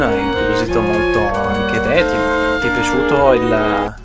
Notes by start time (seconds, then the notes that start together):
0.00 A#3 C#4 A#4 F#5
0.33 D#4 C5
0.65 F3 F4 C#5 G#5
1.30 G3 A#3 F#5
1.94 A3 D#4 C5 F5
2.60 A#3 D4 A#4
2.93 G#4
3.22 B3 D#4 F#4 D#5
3.56 G#4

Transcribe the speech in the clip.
ha incuriosito molto anche te. Ti, ti è piaciuto il,